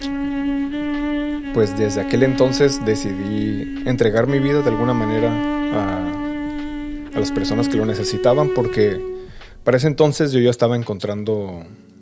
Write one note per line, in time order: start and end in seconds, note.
0.00 0.71 C#4
0.71 1.42 D4
1.42 4.26 C#4
4.26 7.11 D4
7.11 7.83 C#4
7.83 9.26 F#4